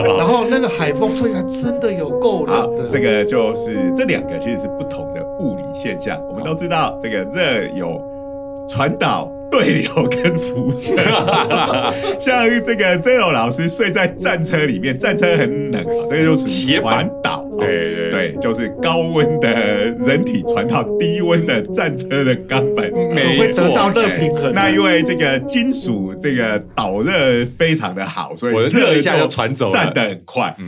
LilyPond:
\new Staff \with { instrumentName = "tuba" } { \time 4/4 \tempo 4 = 72 ais4 c'4 cis'8 b8 ais8 gis8 | ais8 c'8 cis'2.~ | cis'1 | b4 ais4 cis'2~ |
cis'4 fis4 gis4 ais8 c'8 | cis'4 gis4 cis'8 b8 ais4 | b8 ais8 gis4 fis4 gis8 ais8 | b8 cis'8 ais8 dis'8 b8 cis'8 fis4 | }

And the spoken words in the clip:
然后那个海风吹来，真的有够冷的。这个就是这两个其实是不同的物理现象。我们都知道，这个热有传导。对流跟辐射，像这个 Zero 老师睡在战车里面，战车很冷啊，这个就是传导，对对。对，就是高温的人体传到低温的战车的钢板，没错，得到热平衡。那因为这个金属这个导热非常的好，所以热一下就传走，散的很快。